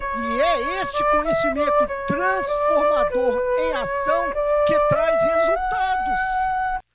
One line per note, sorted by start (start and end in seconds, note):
0.00 0.93 C#5
0.93 1.23 D5
1.24 1.55 E5
1.55 1.86 D5
1.87 2.47 C#5
2.47 3.09 D5
3.10 3.71 B4
3.71 4.33 C#5
4.34 4.95 D5
4.95 5.55 E5
5.55 6.79 F#5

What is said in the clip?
e é este conhecimento transformador em ação que traz resultados.